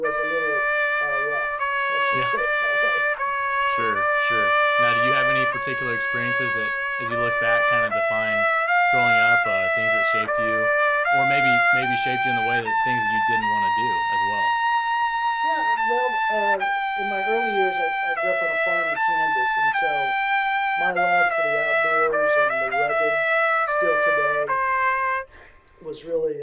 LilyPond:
\new Staff \with { instrumentName = "trumpet" } { \time 4/4 \tempo 4 = 76 d''2 cis''4 d''4 | cis''4 d''2 cis''4~ | cis''4 d''4 e''4 f''4 | e''4 d''4 f''4 g''4 |
a''4 ais''2. | a''4 g''2 e''4 | a''4 g''4. f''8 e''4 | d''8 e''16 f''16 e''4 d''4 c''4 | }